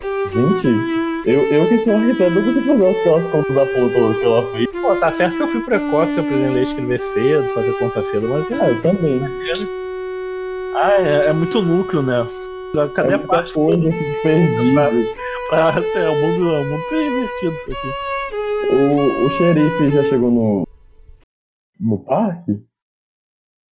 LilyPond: \new Staff \with { instrumentName = "violin" } { \time 4/4 \tempo 4 = 95 g'8 fis'8 e'4 a'4 e'4~ | e'8 a'8 g'2~ g'8 f'8 | e'4 d'2 g'4~ | g'4 fis'8 e'8 fis'2~ |
fis'1~ | fis'2 a'2 | b'4 a'4 b'2 | cis''4 gis'4 cis''4 b'8 a'8 | }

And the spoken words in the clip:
Gente, eu, eu que sou arquiteto não consigo fazer aquelas contas da planta que ela fez. Pô, tá certo que eu fui precoce, aprendendo a ler escrever cedo, fazer conta cedo, mas é. Ah, eu também. Ah, é, é muito núcleo, né? Cadê é a parte coisa, eu perdido. pra, pra, é, o mundo, é o mundo pervertido isso aqui. O, o xerife já chegou no. no parque?